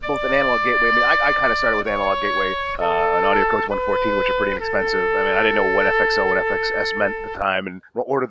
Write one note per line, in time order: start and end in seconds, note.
0.02 1.85 D5
1.85 2.77 C#5
2.79 3.69 A4
3.69 4.59 B4
4.59 7.36 A4